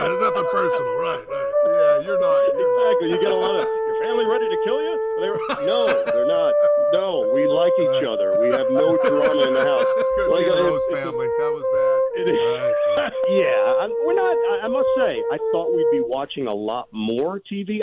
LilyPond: \new Staff \with { instrumentName = "horn" } { \time 4/4 \tempo 4 = 119 b'2~ b'8 cis''8 d''4 | cis''4 b'4 a'2~ | a'2. cis''4 | d''2 c''2 |
d''4 c''2.~ | c''2 ais'4 c''4 | ais'4 d''4 c''4. ais'8~ | ais'4 c''4 ais'8 a'8 ais'4 | }